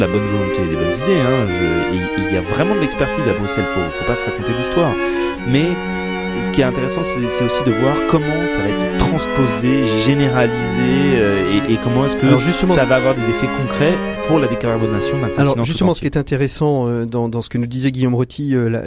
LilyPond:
<<
  \new Staff \with { instrumentName = "violin" } { \time 4/4 \tempo 4 = 123 c''4. d''8 dis''4 f''4 | g''4 gis''2 f''4 | fis''4 gis''2 fis''4~ | fis''4.~ fis''16 cis''4 d''4 e''16~ |
e''8. fis''4 d''8 fis''8 e''4 cis''16~ | cis''8. fis''2~ fis''16 e''4 | dis''4 f''4 fis''4 f''4 | dis''2 cis''2 | }
  \new Staff \with { instrumentName = "violin" } { \time 4/4 g'2 c''4 ais'4~ | ais'4 gis'4 c''4 cis''4~ | cis''4 dis''4 cis''8 b'8 ais'4~ | ais'2~ ais'8. b'4 a'16~ |
a'2~ a'8. b'4 a'16~ | a'2~ a'8. gis'4~ gis'16~ | gis'2 ais'8 c''8 cis''4~ | cis''4 c''4 gis'2 | }
  \new Staff \with { instrumentName = "viola" } { \time 4/4 dis'4. f'8 g'4 f'4 | dis'2 gis'2 | fis'2 f'4 cis'4~ | cis'4.~ cis'16 fis'2 e'16~ |
e'8. d'4. cis'8 b4 e'16~ | e'8. cis'2.~ cis'16 | c'4 cis'4. dis'8 f'8 cis'8 | ais'4 gis'4 f'2 | }
  \new Staff \with { instrumentName = "cello" } { \time 4/4 c'2. d'4 | dis'4 c'4 gis4 cis'4 | ais4 c'4 cis'4 fis4~ | fis2~ fis8. b4 cis'16~ |
cis'8. d'4 fis4 gis4 a16~ | a4.~ a16 fis4~ fis16 cis4 | gis4 cis'8 c'8 ais4 gis4 | g4 gis4 cis2 | }
>>